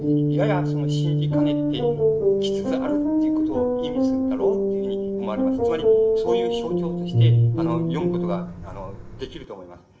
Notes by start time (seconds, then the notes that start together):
0.00 D3
1.31 D4
1.78 A#3
1.97 A3
2.20 G3
2.64 C4
2.85 D4
3.04 D#4
3.53 B3
3.95 C4
4.38 G3
5.35 C4
5.58 A#3
5.81 A3
6.25 A#3
6.68 F3
7.12 A#2
7.53 E3
7.99 F3